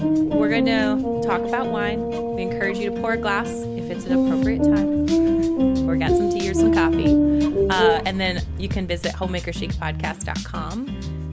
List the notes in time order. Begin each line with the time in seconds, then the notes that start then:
0.00 D#4
0.30 D4
0.54 C4
1.02 A#3
4.08 C4
4.58 D4
5.07 E4
5.56 C4
6.07 F4
6.53 E4
7.01 D4
7.54 G3
7.77 A3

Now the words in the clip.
we're going to talk about wine. We encourage you to pour a glass if it's an appropriate time or get some tea or some coffee. Uh, and then you can visit homemakerchicpodcast.com.